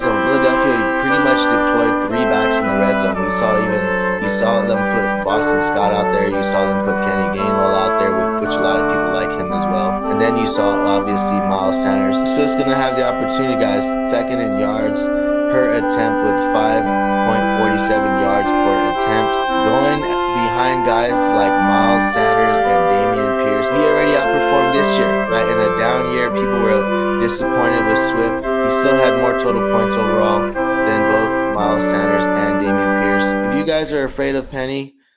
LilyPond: <<
  \new Staff \with { instrumentName = "flute" } { \time 4/4 \tempo 4 = 57 c''4 d''4 e''4 d''8 c''8 | b'4 a'4 b'4 cis''4 | d''2. e''4~ | e''2 d''4 g''4~ |
g''2. a''4 | g''4 f''4 e''4 f''8 e''8 | d''2 c''4 e''4 | d''4 c''4 d''4 b'4 | }
  \new Staff \with { instrumentName = "oboe" } { \time 4/4 g'2 c''8 b'8 a'4~ | a'8 g'8 fis'8 a'8 g'8 fis'8 e'4 | fis'4 g'2.~ | g'1 |
b'4 c''2. | d''2 c''2~ | c''4 b'4 g'4 c''4 | b'4 g'4 a'4 g'4 | }
  \new Staff \with { instrumentName = "clarinet" } { \time 4/4 e'4 d'4 c'4 d'4~ | d'2. a4~ | a4 b8 c'8 d'8 b8 c'4~ | c'2 d'2~ |
d'8 e'4 f'8 g'8 e'8 f'4 | d'4 g'2 f'8 g'8 | a'4 g'8 f'8 e'4 g'4~ | g'8 f'8 e'4 d'2 | }
  \new Staff \with { instrumentName = "bassoon" } { \time 4/4 c'4 b4 a8 g8 fis4 | g4 d8 fis8 g4 a4 | d4 g8 a8 b8 g8 c'4~ | c'2. b4 |
g4 c'8 d'8 e'8 c'8 f'4 | b8 g8 a8 b8 c'8 b8 a8 g8 | f4 g4 c4 c'4 | g4 c4 fis4 g4 | }
>>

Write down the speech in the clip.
zone. Philadelphia pretty much deployed three backs in the red zone. We saw even, you saw them put Boston Scott out there. You saw them put Kenny Gainwell out there, which a lot of people like him as well. And then you saw obviously Miles Sanders. Swift's going to have the opportunity, guys. Second in yards per attempt with 5.47 yards per attempt. Going behind guys like Miles Sanders and Dameon Pierce, he already outperformed this year, right? In a down year, people were disappointed with Swift. He still had more total points overall than both Miles Sanders and Dameon Pierce. If you guys are afraid of Penny,